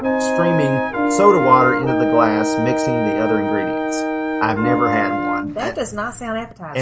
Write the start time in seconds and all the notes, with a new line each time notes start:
0.00 C4 D#4 C5 G#5
0.90 D4 F4 A#4 F5
1.83 D#4 G5
4.55 D4 F4 F5